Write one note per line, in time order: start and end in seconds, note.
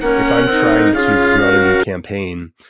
0.00 0.44 A#3
0.00 0.49 C#4
0.00 0.93 A#4
0.00 0.92 F#5
0.44 0.91 C4
0.44 0.95 D#4
0.92 1.83 C#4
0.92 1.39 F4
0.92 1.39 G#4
0.92 1.83 F5
1.39 1.83 F#4
1.39 1.83 A#4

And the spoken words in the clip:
if I'm trying to run a new campaign,